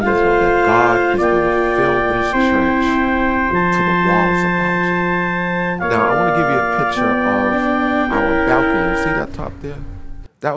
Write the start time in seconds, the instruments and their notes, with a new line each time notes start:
0.00 tuba A3, viola F4, trumpet C5, clarinet F5
1.18 tuba A#3, trumpet D5, clarinet G5
2.33 tuba C4, viola E4, trumpet C5
3.48 tuba F3, viola F4, clarinet A5
5.78 tuba A#3, trumpet C#5, clarinet F5
6.09 trumpet D5
6.95 tuba B3, clarinet G5
7.51 viola D4
8.10 tuba C#4, viola E4, trumpet A#4